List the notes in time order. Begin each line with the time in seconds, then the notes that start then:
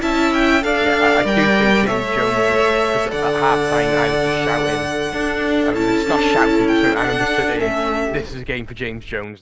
0.00 C#4 E4 E5 A5
0.33 G5
0.61 D4 A4 D5 F5
1.24 G3 A#4 G5
1.86 A3 A4 C#5 E5
3.11 D3 D5 F#5
5.12 D4 A4
5.73 C#4 E4 A5
6.07 D4
6.36 E4
6.67 G5
6.96 D4 F#5
7.56 C#4 E5
7.62 A3
8.04 G4